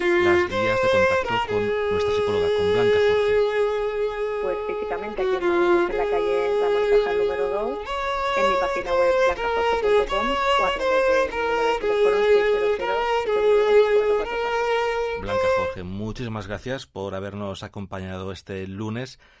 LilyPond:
\new Staff \with { instrumentName = "violin" } { \time 4/4 \tempo 4 = 122 f'4 c''4. ais'8 gis'4~ | gis'1~ | gis'2~ gis'8 fis'8 f'4 | gis'1 |
cis''2 c''4 ais'4 | gis'8 cis''4. c''4 ais'4 | gis'2 ais'4 gis'4~ | gis'4 ais'2 c''4 | }